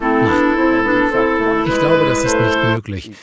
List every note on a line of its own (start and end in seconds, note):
0.00 0.27 A3
0.00 0.28 C4
0.00 1.11 E4
0.00 1.64 A4
0.27 0.55 B3
0.27 0.56 D4
0.56 0.83 C4
0.56 0.84 E4
0.83 1.10 B3
0.83 1.11 D4
1.10 1.38 C4
1.10 2.77 E4
1.10 1.67 A4
1.38 1.66 A3
1.64 2.25 G#3
1.64 2.20 B4
1.64 2.50 B4
2.23 2.77 A3
2.23 2.77 C5
2.50 2.77 A4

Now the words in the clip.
nein. Ich glaube, das ist nicht möglich.